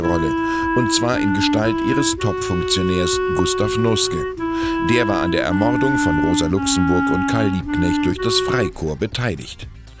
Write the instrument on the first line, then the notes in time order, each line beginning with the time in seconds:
clarinet
0.00 E4
1.11 D4
1.61 E4
2.17 F#4
4.36 E4
5.46 D4
6.53 C#4
7.64 D4
8.15 F#4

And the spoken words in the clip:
Rolle, und zwar in Gestalt ihres Topfunktionärs Gustav Noske. Der war an der Ermordung von Rosa Luxemburg und Karl Liebknecht durch das Freikorps beteiligt.